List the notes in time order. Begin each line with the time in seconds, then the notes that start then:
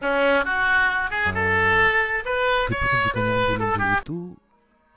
0.01 C#4
0.45 F#4
1.10 G#4
1.34 A4
2.25 B4
2.70 C#5
3.14 B4
3.59 A4
3.78 G4